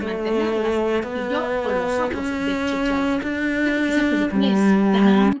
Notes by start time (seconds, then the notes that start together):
0.00 A3
1.03 B3
2.13 C#4
3.22 D4
4.31 G3